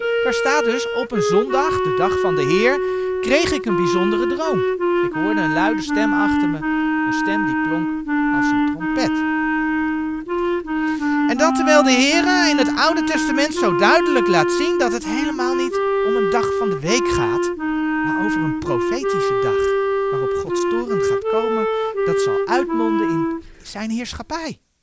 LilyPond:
\new Staff \with { instrumentName = "clarinet" } { \time 4/4 \tempo 4 = 82 ais'4. gis'8 fis'2~ | fis'4 f'4 fis'8 f'8 dis'4 | d'4 dis'2 d'4 | dis'2 f'8 dis'8 d'8 c'8~ |
c'8 d'4 dis'4 f'4.~ | f'8 dis'8 f'8 g'4. f'4 | dis'4. f'8 g'2 | f'8 g'8 a'4 g'8. f'16 e'4 | }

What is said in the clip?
Daar staat dus, op een zondag, de dag van de Heer, kreeg ik een bijzondere droom. Ik hoorde een luide stem achter me, een stem die klonk als een trompet. En dat terwijl de Heer in het Oude Testament zo duidelijk laat zien dat het helemaal niet om een dag van de week gaat, maar over een profetische dag, waarop Gods toren gaat komen, dat zal uitmonden in, in zijn heerschappij.